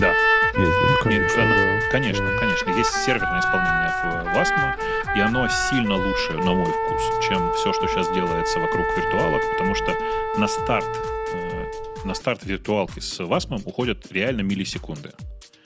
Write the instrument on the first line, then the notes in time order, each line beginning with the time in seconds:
oboe
0.00 A4
0.53 B4
1.04 A4
2.12 B4
2.65 A4
2.91 G4
3.18 F#4
4.24 G4
4.77 A4
5.05 G4
5.31 F#4
5.84 B4
6.36 A4